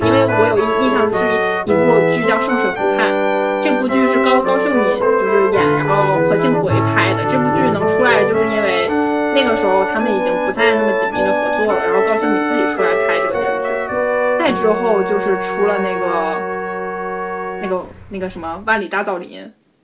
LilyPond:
<<
  \new Staff \with { instrumentName = "trumpet" } { \time 4/4 \tempo 4 = 108 a'8 b'8 cis''4 dis''4 e''4~ | e''8 fis''8 g''2 e''4 | d''4 c''4 b'2 | a'2 d''4 e''4 |
fis''2 gis''4 a''4 | gis''4 fis''8 e''8 fis''4 e''4 | fis''8 e''8 d''4 cis''2~ | cis''1 | }
  \new Staff \with { instrumentName = "horn" } { \time 4/4 e'4 a'2 gis'4 | a'4 b'2 g'4 | a'8 b'4 a'4 gis'16 fis'16 gis'4 | e'4 fis'8 g'8 a'2~ |
a'2 b'4 cis''4 | d''4 a'4. d''8 cis''4~ | cis''4 b'4 ais'2~ | ais'1 | }
  \new Staff \with { instrumentName = "trombone" } { \time 4/4 cis'8 d'8 e'4 fis'4 b4 | c'4 d'2 c'4~ | c'8 b8 c'8 e'8 f'8 d'8 b8 e'16 d'16 | cis'4 d'4 a8 b8 cis'4 |
d'2. e'4 | d'4 a'2 g'4 | fis'1~ | fis'1 | }
  \new Staff \with { instrumentName = "tuba" } { \time 4/4 a,4 a8 gis8 fis4 e4 | a4 g2 c'4 | fis8 gis8 a4 d4 e4 | a,4 d8 e8 fis8 g8 a4 |
d'4 cis'4 b4 a4 | b4 cis'4 d'4 a4 | ais4 b4 fis2~ | fis1 | }
>>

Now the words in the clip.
因为我有印印象就是一一部剧叫《圣水湖畔》，这部剧是高高秀敏就是演，然后何庆魁拍的。这部剧能出来，就是因为那个时候他们已经不再那么紧密的合作了，然后高秀敏自己出来拍这个电视剧。再之后就是出了那个那个那个什么《万里大造林》，